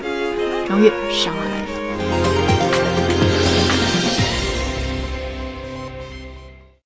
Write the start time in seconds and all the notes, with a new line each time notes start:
0.00 C#4 F4 G#4 F5
0.37 C4 D#5
0.65 A#3 A#4 C#5
1.00 G#3
1.31 G3 D#4 D#5
1.65 G#3 C#5
1.98 G#4 C5
2.29 D#3 A#4
2.61 G4 C5
2.93 G#3 B3 D#4 G#4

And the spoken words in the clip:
张悦，上海 Life。